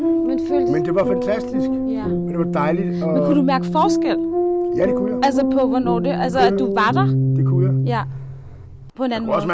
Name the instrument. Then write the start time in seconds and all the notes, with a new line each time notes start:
tuba
0.00 E4
0.49 F4
1.02 B3
1.52 C4
2.03 F3
3.81 E4
4.31 F4
4.83 B3
5.32 C4
5.84 F3
6.37 G3
6.88 C3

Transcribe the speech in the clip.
Men følte Men det var fantastisk, Ja. og det var dejligt. Og... Men kunne du mærke forskel? Ja, det kunne jeg. Altså på, hvornår det... Altså, kunne at jeg. du var der? Det kunne jeg. Ja. På en Jeg anden kunne også måde.